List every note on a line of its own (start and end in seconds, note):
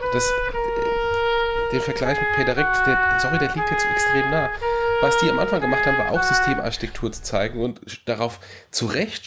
0.00 0.51 B4
0.53 2.03 A#4
2.03 2.54 G#4
2.55 3.56 F#4
3.56 4.58 G#4
4.61 5.60 A#4
5.60 6.11 G#4
6.14 6.65 F#4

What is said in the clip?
Das, äh, den Vergleich mit Pedirect, der, sorry, der liegt jetzt so extrem nah. Was die am Anfang gemacht haben, war auch Systemarchitektur zu zeigen und darauf zu Recht